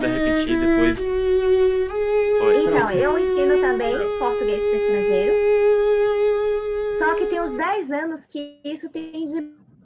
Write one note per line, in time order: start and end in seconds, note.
0.00 0.47 D#4
0.48 0.95 E4
0.97 1.89 F#4
1.89 2.84 G#4
2.88 3.80 F#4
3.80 7.61 G#4